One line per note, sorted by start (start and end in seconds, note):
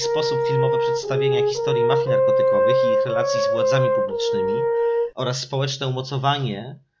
0.00 1.02 A#4
1.03 1.54 G#4
1.55 2.05 A#4
2.05 3.06 C5
3.06 3.57 C#5
3.57 4.08 C5
4.09 5.11 A#4